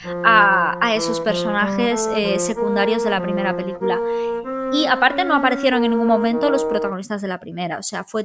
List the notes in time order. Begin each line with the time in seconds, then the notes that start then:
0.03 F3
0.93 E3
1.27 F3
1.58 G3
1.89 A3
2.21 F3
2.54 A#3
3.16 F3
3.80 A#3
4.43 C4
5.07 C#4
5.70 A#3
6.29 D#3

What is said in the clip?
a, esos personajes eh, secundarios de la primera película. Y aparte no aparecieron en ningún momento los protagonistas de la primera, o sea, fue